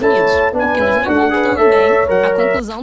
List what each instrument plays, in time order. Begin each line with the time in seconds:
0.00 tuba A3, trombone E4, horn C#5, trumpet A5
0.52 tuba B3, trombone D4, horn B4, trumpet G#5
0.78 tuba C#4, trombone E4
1.05 tuba D4, trombone F#4, horn A4, trumpet F#5
1.30 trombone G#4, horn B4
1.56 tuba A3, trombone A4, horn C#5, trumpet E5
2.07 tuba F#3, trombone A#4, trumpet F#5
2.38 trumpet E5